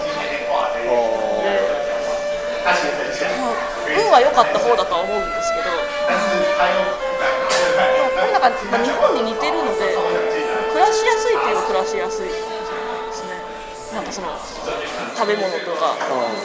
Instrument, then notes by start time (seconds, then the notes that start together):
violin
0.00 D5
4.94 E5
5.76 D5
6.99 C5
8.63 A#4
9.03 A4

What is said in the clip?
で、まあ、運は良かった方だとは思うんですけど。これなんか、まあ、日本に似てるので暮らしやすいっていうと暮らしやすいかもしれないですね。なんかその食べ物とか。